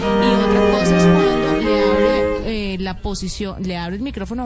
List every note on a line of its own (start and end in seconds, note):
0.00 0.80 G3
0.00 0.82 A#3
0.00 0.40 A#4
0.00 1.61 D#5
0.42 0.82 G#4
0.80 1.20 F3
0.80 2.44 D#4
0.80 1.62 G4
1.21 1.61 D#3
1.62 2.43 G#3
1.62 2.42 G#4
1.62 2.43 C5